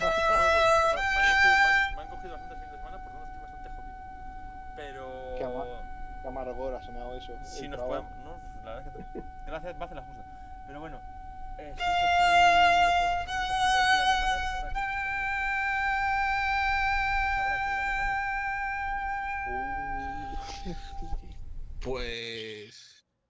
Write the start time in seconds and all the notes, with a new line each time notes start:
0.00 E5
0.96 G5
1.94 F#5
11.79 F5
13.26 F#5
14.73 G5